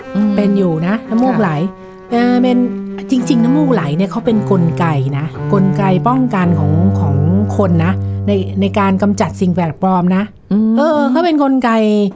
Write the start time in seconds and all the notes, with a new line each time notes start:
0.00 C4
1.06 F#3
2.15 G3
3.20 E3
4.29 C3
5.36 D3
6.42 G2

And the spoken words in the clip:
อืมเป็นอยู่นะน้ำมูกค่ะไหลเอ่อเป็นจริง ๆ น้ำมูกไหลเนี่ยเขาเป็นนกลไกนะ กลไกป้องกันของของคนนะในในการกำจัดสิ่งแปลกปลอมนะๆอืมเออเขาเป็นนกลไก